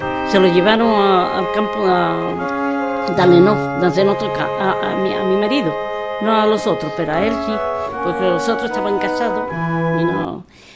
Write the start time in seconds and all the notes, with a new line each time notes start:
0.00 C4 D#4 G4 C5
0.78 G#3 G#4 C5 D#5
2.36 C#4 C#5 F5
2.77 C5
3.16 C#3 C#5
3.93 G#3 C5 D#5
7.10 C#4 C#5 E5
7.47 B3
7.91 A#3 C#4 F#5
8.68 B3 D#4 B4
9.48 E3 E4 G#5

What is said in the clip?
se lo llevaron a- al campo a darle no, a mi, a mi marido, no a los otros, pero a él sí, porque los otros estaban casados y no,